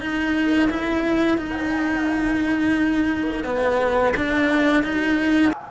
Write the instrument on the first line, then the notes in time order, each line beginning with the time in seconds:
cello
0.00 D#4
0.70 E4
1.37 D#4
3.44 B3
4.16 D4
4.83 D#4